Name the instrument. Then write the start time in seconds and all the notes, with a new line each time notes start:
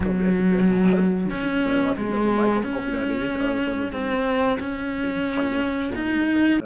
cello
0.00 F#3
1.30 C#4
1.97 G#3
2.63 C#4
3.92 C4
4.59 C#4
5.95 D#4